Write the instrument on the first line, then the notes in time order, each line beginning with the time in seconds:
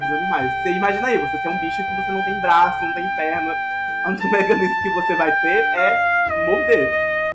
trumpet
0.00 G5
4.20 A5
5.25 G5
5.77 F5
6.29 D#5